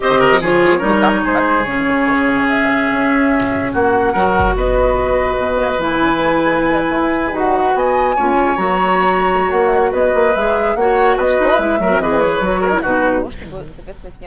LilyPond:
<<
  \new Staff \with { instrumentName = "flute" } { \time 4/4 \tempo 4 = 145 dis''4 cis''2 c''4 | cis''2 e''2~ | e''4 fis''2 dis''4~ | dis''2 gis''2~ |
gis''4.~ gis''16 fis''4 gis''4~ gis''16~ | gis''8. ais''2~ ais''16 fis''4 | dis''4 e''4 fis''4 dis''4 | e''4 dis''8 cis''4. b'4 | }
  \new Staff \with { instrumentName = "oboe" } { \time 4/4 c''8 ais'8 gis'4 ais'4 gis'4~ | gis'1~ | gis'4 fis'4 ais'4 b'4~ | b'1~ |
b'2~ b'8. dis''4 cis''16~ | cis''1 | b'2 cis''4 b'4~ | b'8 ais'8 b'4. ais'8 fis'4 | }
  \new Staff \with { instrumentName = "clarinet" } { \time 4/4 g'4 f'4 dis'2 | cis'1~ | cis'2 fis'2~ | fis'2 e'2~ |
e'4.~ e'16 fis'2 f'16~ | f'8. fis'2.~ fis'16~ | fis'4 gis'4 fis'2 | e'8 fis'8 gis'4 fis'8. e'16 dis'4 | }
  \new Staff \with { instrumentName = "bassoon" } { \time 4/4 c'4 f4 g4 gis4 | cis2. cis'4~ | cis'4 ais4 fis4 b4~ | b4 b,4 e2~ |
e8. e'4 dis'4 b4 cis'16~ | cis'8. fis2~ fis16 ais4 | b8 ais8 gis4 ais4 b8 dis'8 | gis8 fis8 e4 fis4 b,4 | }
>>